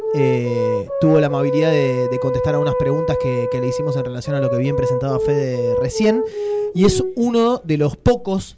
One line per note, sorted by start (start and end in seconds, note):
0.00 0.42 A4
0.43 0.85 B4
0.86 1.27 C#5
1.27 4.21 B4
4.23 4.64 C#5
4.64 5.06 B4
5.06 5.48 A4
5.50 5.91 B4
5.91 6.31 A4
6.31 6.73 G#4
6.75 7.17 F#4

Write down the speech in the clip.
Eh, tuvo la amabilidad de, contestar a unas preguntas que, le hicimos en relación a lo que bien presentaba Fede recién. Y es uno de los pocos